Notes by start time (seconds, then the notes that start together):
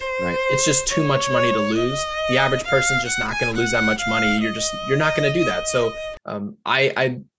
0.00 C5
0.88 C#5
1.75 D#5
2.65 F5
3.05 F#5
3.31 G#5
3.55 F#5
3.97 F5
4.40 D#5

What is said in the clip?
Right. It's just too much money to lose. The average person's just not going to lose that much money. You're just you're not going to do that. So um, I I